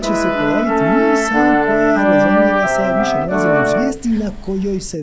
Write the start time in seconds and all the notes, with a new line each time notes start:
0.00 G#3 E4 B4 E5
0.33 D4
0.62 A3 C#4 A4
1.31 D3 D4 F#5
1.65 E5
1.94 G3 G4 D5
2.62 C3 C4 E5
2.93 B3
3.27 D3 A3 F#4 D5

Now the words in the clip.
će se pojaviti misao koja rezonira sa višom razinom svijesti na kojoj se